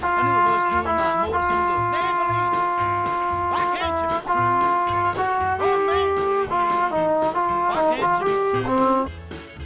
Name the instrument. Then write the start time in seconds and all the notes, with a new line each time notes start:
trombone
0.02 F4
0.85 E4
1.32 F4
3.79 E4
4.27 F4
5.17 F#4
5.59 G4
6.50 F4
6.90 D#4
7.34 F4
7.74 D#4
8.01 F4
8.21 G4
8.67 C4